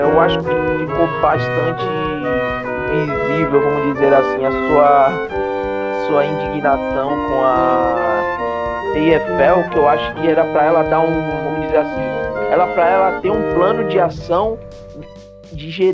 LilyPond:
<<
  \new Staff \with { instrumentName = "trumpet" } { \time 4/4 \tempo 4 = 136 fis'4 b'4 cis''4 dis''4 | cis''4 dis''4 b'4 e''4 | c''4 d''4 e''4 fis''4 | g''1 |
ais''2 a''4 ais''4~ | ais''4 a''4 gis''4 g''4~ | g''1 | f''2 dis''2 | }
  \new Staff \with { instrumentName = "horn" } { \time 4/4 cis'4 fis'4 gis'8 ais'8 b'4 | ais'4 b'4 fis'4 b'4 | a'4 g'2 a'4 | b'2. c''4 |
ais'4 c''2 d''4 | dis''2 d''4 ais'4~ | ais'2. c''4~ | c''4 ais'8 gis'8 g'2 | }
  \new Staff \with { instrumentName = "trombone" } { \time 4/4 ais4 b4 e'4 fis'4~ | fis'2 dis'4 e'4~ | e'4 d'4 c'2 | d'2. dis'4 |
f'4 c'4 f'2 | ais'4 a'8 g'8 f'4 dis'4~ | dis'1~ | dis'4 d'4 ais2 | }
  \new Staff \with { instrumentName = "tuba" } { \time 4/4 e4 dis4 cis4 b,4 | fis4 b4. a8 gis4 | a4 b4 c'4 a4 | g2. c'4 |
d'4 e'4 f'4 ais4 | g4 f4 ais4 dis4~ | dis2 dis'8 d'8 c'8 ais8 | gis4 ais4 dis2 | }
>>